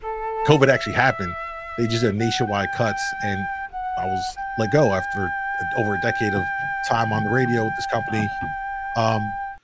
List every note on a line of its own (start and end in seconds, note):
0.02 0.60 A4
0.60 2.14 E5
2.18 2.45 F#5
2.45 3.69 G5
3.70 4.32 F#5
4.35 9.58 G5